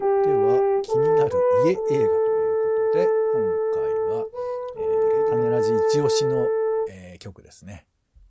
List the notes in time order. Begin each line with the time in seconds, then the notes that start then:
0.00 G4
0.88 A4
1.30 B4
1.74 A4
4.32 B4
4.76 A4